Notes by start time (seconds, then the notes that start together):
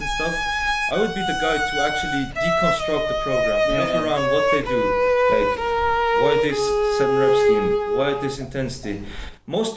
0.00 G#5
0.93 F#5
2.35 E5
2.78 D#5
4.15 C#5
4.65 B4
5.56 A#4
6.50 G#4